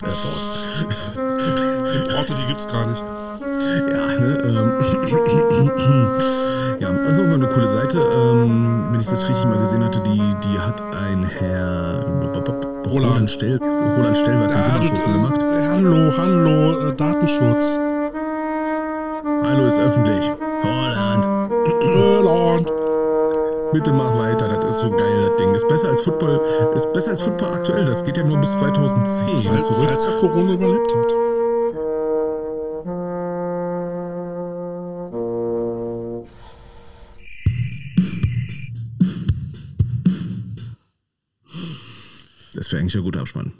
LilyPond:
\new Staff \with { instrumentName = "bassoon" } { \time 4/4 \tempo 4 = 53 gis4 c'4 gis4 cis'4 | c'8 ais8 c'4 cis'8 c'8 ais8 gis8 | fis4 gis4 cis2 | d'4 dis'8 d'8 c'4 d'4 |
dis'4 d'4 dis'8 g8 ais4 | dis4 a4 ais4 dis4 | f4 g4 a4 ais4 | dis4 f2 ais,4 | }